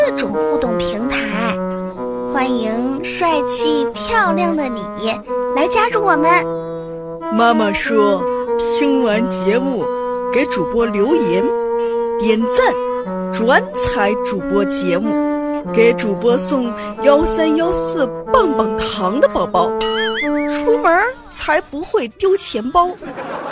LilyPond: \new Staff \with { instrumentName = "bassoon" } { \time 4/4 \tempo 4 = 92 cis8 dis8 f8 cis8 fis4 b,4~ | b,4 b8 ais8 gis8 g8 gis4 | b4 e2 e'8 dis'8 | cis'8 b8 ais4 fis4 b4~ |
b8 gis8 ais2 b4 | fis4 b4 cis'4 d'4 | f4 fis8 gis8 a4 e4 | a4 gis4 a4 d'4 | }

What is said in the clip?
种互动平台，欢迎帅气漂亮的你来加入我们。妈妈说，听完节目给主播留言、点赞、转采主播节目，给主播送幺三幺四棒棒糖的宝宝，出门才不会丢钱包。